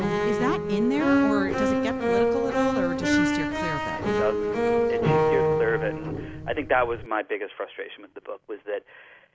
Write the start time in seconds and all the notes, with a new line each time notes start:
0.00 G#3
0.98 C#4
1.52 C4
2.00 A#3
2.51 C4
3.02 D4
3.51 D#4
4.04 G#3
4.54 A#3
5.05 D#3